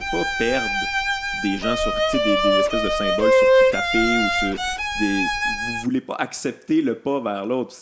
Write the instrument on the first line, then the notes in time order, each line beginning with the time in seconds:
violin
0.00 G5
1.62 D#5
2.14 D5
2.70 D#5
3.20 C5
3.72 F5
4.57 F#5
4.77 G#5